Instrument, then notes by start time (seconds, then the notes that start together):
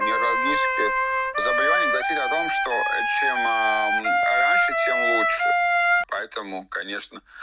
trumpet
0.00 C5
1.34 D5
2.00 G5
2.69 G#5
3.34 G5
4.03 F5
4.70 E5
5.38 F5